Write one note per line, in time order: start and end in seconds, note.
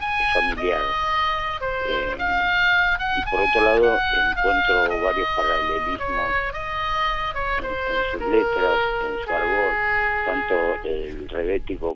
0.00 0.55 G#5
0.56 1.60 D#5
1.60 2.15 C5
2.18 2.99 F5
2.99 3.25 F#5
3.25 3.80 G#5
3.82 4.35 F#5
4.35 4.89 F5
4.89 5.98 D#5
5.99 6.53 C#5
6.53 7.34 D#5
7.34 7.61 C#5
7.62 8.17 C5
8.20 9.26 A#4
9.26 10.90 G#4